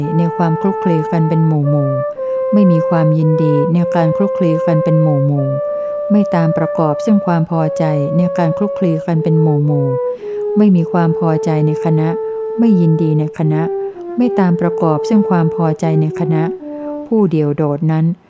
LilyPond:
\new Staff \with { instrumentName = "horn" } { \time 4/4 \tempo 4 = 112 a'2. d''4 | c''2 b'4 c''4~ | c''2 d''2~ | d''2 cis''2~ |
cis''4 a'4 b'4 gis'4 | a'1~ | a'4 g'4 f'8 g'8 a'4~ | a'4. g'8 fis'4 d'4 | }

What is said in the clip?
ในความคลุกคลีกันเป็นหมู่หมู่ไม่มีความยินดีในการคลุกคลีกันเป็นหมู่หมู่ไม่ตามประกอบซึ่งความพอใจในการคลุกคลีกันเป็นหมู่หมู่ไม่มีความพอใจในคณะไม่ยินดีในคณะไม่ตามประกอบซึ่งความพอใจในคณะผู้เดียวโดดนั้น